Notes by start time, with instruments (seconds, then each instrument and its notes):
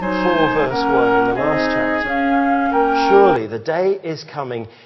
0.00 bassoon F#3, clarinet D#4, oboe C5, flute G#5
0.33 bassoon G#3
0.69 bassoon A#3, clarinet C#4, oboe A#4, flute F#5
1.34 bassoon C4, clarinet D#4, oboe G#4, flute D#5
2.02 bassoon C#4, clarinet C#4, flute F5
2.71 bassoon A#3, oboe A#4, flute G5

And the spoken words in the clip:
4, verse 1 in the last chapter. Surely the day is coming.